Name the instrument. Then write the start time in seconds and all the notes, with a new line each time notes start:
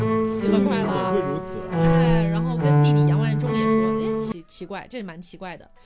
double bass
0.00 A3
0.40 G3
0.86 F#3
1.73 E3
2.60 D3
3.48 A3